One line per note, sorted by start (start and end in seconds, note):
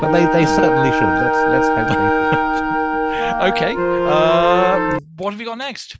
0.00 3.76 D#3
0.00 3.14 D#4
0.00 4.38 A#4
0.00 3.76 G5
3.15 3.72 A#3
3.72 4.99 F3
3.72 4.66 F4
3.72 4.99 C5
4.40 4.99 A4
4.71 4.99 D#4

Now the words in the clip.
but they they Oh. certainly should. Let's let's hope they do. Okay. Uh, what have we got next?